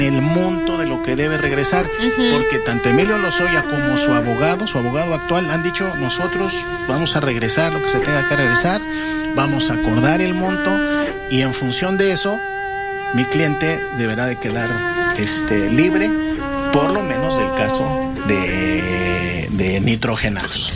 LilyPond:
\new Staff \with { instrumentName = "cello" } { \time 4/4 \tempo 4 = 99 e'2 f'8 g'8 a'4~ | a'8 g'8 f'4 d'4 g'8 f'8~ | f'1~ | f'16 g'4 f'4 dis'4.~ dis'16~ |
dis'4~ dis'16 d'4 g'4.~ g'16~ | g'1 | f'4 dis'2 cis'4 | c'2 cis'8 dis'8 f'4 | }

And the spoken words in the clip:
el monto de lo que debe regresar, porque tanto Emilio Lozoya como su abogado, su abogado actual, han dicho nosotros vamos a regresar lo que se tenga que regresar, vamos a acordar el monto y en función de eso, mi cliente deberá de quedar este libre, por lo menos del caso de, de nitrogenados.